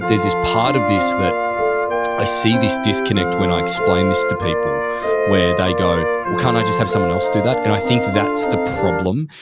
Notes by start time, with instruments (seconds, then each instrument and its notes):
0.00 tuba F3, trombone F4, horn A4, trumpet F5
0.63 tuba D4, horn D5
0.94 tuba C4
1.24 tuba A#3
1.58 tuba A3
1.87 tuba A#3, trumpet G5
2.49 tuba C4, trombone E4, horn C5
2.83 horn G4
3.11 tuba F3, trombone C4, horn A4, trumpet F5
3.76 tuba A3, trombone F4, horn C5
4.37 tuba A#3, horn A#4, trumpet D5
5.00 tuba A3, horn C5, trumpet D#5
5.62 tuba A#3, horn A#4, trumpet D5
6.24 tuba F3, horn A4, trumpet C5
6.87 tuba A3, horn C5, trumpet F5
7.20 trombone D#4
7.48 tuba A#3, trombone D4, horn A#4
7.83 tuba C4, trombone D#4
8.12 tuba D4, trombone F4, horn A4
8.40 tuba C4, trombone D#4
8.74 tuba G3, trombone D4, horn A#4